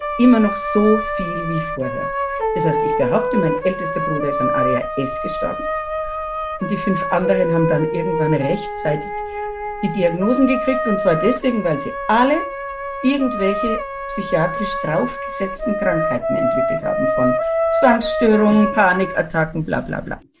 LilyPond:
\new Staff \with { instrumentName = "flute" } { \time 4/4 \tempo 4 = 100 d''2. cis''4 | a'4 b'4 cis''4 d''4 | dis''2. cis''4 | b'4 ais'4 gis'2~ |
gis'4 dis''2 cis''4~ | cis''2 dis''4 cis''4~ | cis''2 dis''4 e''4 | dis''4 e''4 dis''8 cis''4. | }